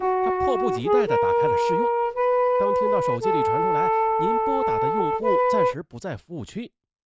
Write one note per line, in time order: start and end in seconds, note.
0.00 0.79 F#4
0.83 1.06 G#4
1.06 2.14 A#4
2.14 3.20 B4
3.20 5.21 A4
5.21 5.74 B4